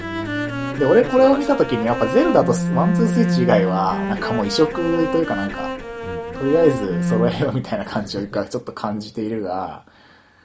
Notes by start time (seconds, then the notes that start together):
0.00 E4
0.26 D4
0.49 C#4
0.77 D4
1.06 C4
1.33 A#3
1.88 C4
2.39 F3
3.88 G3
4.20 A3
4.44 A#3
4.71 C4
5.24 D4
5.52 C4
5.80 A#3
6.34 C4
6.88 F3